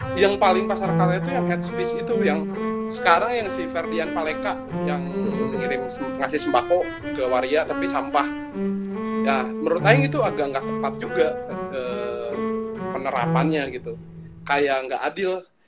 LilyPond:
\new Staff \with { instrumentName = "double bass" } { \time 4/4 \tempo 4 = 141 c'4 a4 e4 f4 | ais4 g4 a4 b4 | c'4 a8 d'8 c'4 f4 | g8 a8 b4 c'4 f'4 |
e'8 d'8 c'4 cis'4 d'4 | g4 a2 d4 | gis4 a4 b4 fis4 | gis4 a4 fis4 e4 | }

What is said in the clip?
Yang paling pasar karya itu yang head speech itu yang sekarang yang si Ferdian Paleka yang hmm. ngirim ngasih sembako ke waria tapi sampah. Ya, menurut Aing itu agak nggak tepat juga eh, penerapannya gitu. Kayak nggak adil